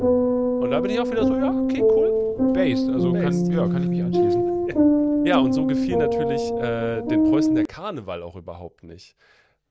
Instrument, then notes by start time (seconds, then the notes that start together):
tuba
0.00 B3
1.20 C4
1.78 A3
2.38 C4
2.97 F3
4.13 F4
4.74 D4
5.31 C4
5.90 A#3
7.06 D#4